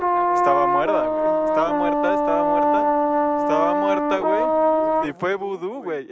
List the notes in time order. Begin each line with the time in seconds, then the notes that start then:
0.00 F4
0.85 D#4
1.66 D4
4.22 D#4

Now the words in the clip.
Estaba muerta, güey. Estaba muerta, estaba muerta. Estaba muerta, güey. Y fue vudú, güey.